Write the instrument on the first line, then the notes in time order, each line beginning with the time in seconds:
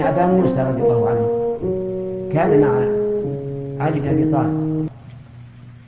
tuba
0.01 C#4
0.39 C4
0.79 A#3
1.61 F#3
2.44 G#3
3.23 C#3
4.05 D#3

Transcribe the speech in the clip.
أبا موسى رضي الله عنه كان مع علي بن أبي طالب.